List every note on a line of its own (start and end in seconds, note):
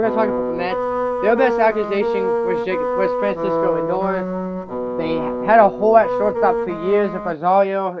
0.02 0.68 B2
0.68 1.35 B3
1.35 1.68 A#3
1.68 1.99 G#3
1.99 2.66 A#3
2.68 3.34 B3
3.34 3.98 E3
3.98 4.65 F#3
4.67 6.00 B2
6.01 6.33 B3
6.33 6.67 A#3
6.67 7.33 G#3